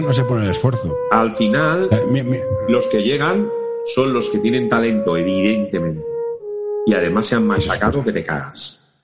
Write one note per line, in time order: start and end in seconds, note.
0.00 0.44 B4
0.46 0.68 A4
0.70 0.87 C5
0.87 1.31 B4
1.33 1.77 C5
1.77 2.21 B4
2.22 3.09 C5
3.09 3.98 A#4
3.99 4.82 G#4
4.82 5.70 C#5
5.72 5.94 C5
5.96 6.40 A#4
6.40 7.28 G#4
7.30 7.71 A#4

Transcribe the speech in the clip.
no se pone el esfuerzo. al final Eh, mi- mi- los que llegan son los que tienen talento, evidentemente. Y además se han machacado que te cagas.